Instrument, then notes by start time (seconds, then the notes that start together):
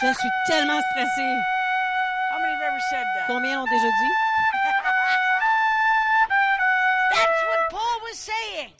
trumpet
0.00 G5
0.18 F#5
3.65 A5
4.52 G5
4.83 F#5
5.40 A5
6.29 G5
6.58 F#5
7.15 E5